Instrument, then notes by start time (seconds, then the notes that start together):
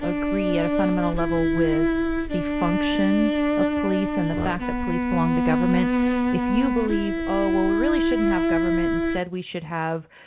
viola
0.00 D4
1.16 E4
2.28 D4
4.59 B3
6.89 E4